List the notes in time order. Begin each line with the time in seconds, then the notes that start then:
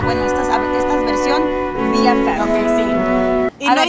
0.00 B3 D4 F#4 B4
1.76 A3 C#4
2.34 G#3 B3 E4 E5
2.95 F#3 F#4